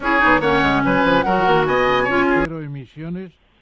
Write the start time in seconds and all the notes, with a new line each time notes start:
0.00 C#4 E4 G#4 C#5
0.19 B3 D#4
0.40 A#3 C#4 C#5 F#5
0.62 G#3
0.82 F#3 B4 G#5
1.04 F3
1.21 F#3 F#4 A#4 F#5
1.46 A#3
1.65 B3 D#5 G#5
2.03 C#4 F4 C#5
2.29 G#4